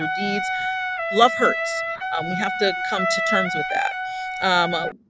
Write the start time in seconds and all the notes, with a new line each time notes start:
0.00 F#5
0.98 E5
2.00 F#5
2.97 E5
3.45 F#5
3.69 G5
3.92 F#5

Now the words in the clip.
or deeds. Love hurts. Um, we have to come to terms with that. Um,